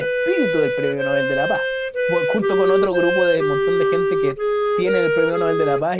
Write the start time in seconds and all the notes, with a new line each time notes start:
0.00 B4
0.96 C5
1.94 B4
2.40 G4
2.90 C5
3.38 G4
4.35 G#4
4.83 A#4
5.32 G#4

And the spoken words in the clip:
espíritu del premio Nobel de la Paz? Junto con otro grupo de montón de gente que tiene el premio Nobel de la Paz